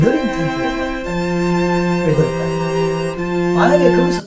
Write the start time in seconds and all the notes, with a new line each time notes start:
0.00 C4 E4 C5 G5
1.04 F3 F4 A5
2.09 E3 G4 A#5
3.16 F3 F4 A5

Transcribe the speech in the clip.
느린 템포의 음악이 있다고 합니다. 왜 그럴까요? 만약에 거기서